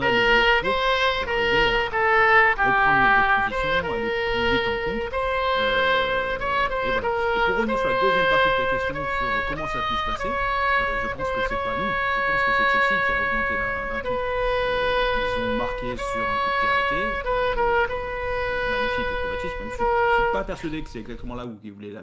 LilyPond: \new Staff \with { instrumentName = "oboe" } { \time 4/4 \tempo 4 = 94 ais'4 c''4 ais'4 a'4 | g'4. c''8 ais'2 | c''2 cis''8 c''8 ais'4 | c''2 cis''4 dis''4 |
cis''4. c''8 cis''2~ | cis''2 b'2~ | b'4 cis''2 b'8 ais'8 | b'2. ais'4 | }